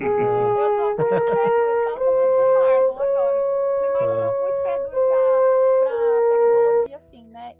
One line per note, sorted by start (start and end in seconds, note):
0.00 0.97 G#4
0.97 1.96 A#4
1.96 2.95 C5
2.96 4.92 C#5
4.92 5.90 C5
5.90 6.86 A#4